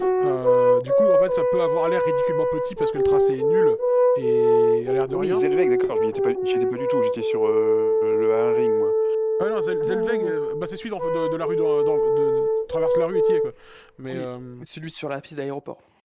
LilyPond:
\new Staff \with { instrumentName = "horn" } { \time 4/4 \tempo 4 = 142 fis'4 b'4 cis''4 b'4~ | b'2~ b'8 a'8 g'4 | a'4 b'4 a'4. g'8 | fis'2 a'8 g'8 fis'4 |
b'4 a'2.~ | a'1~ | a'2 b'4 a'4~ | a'2 b'4 a'4 | }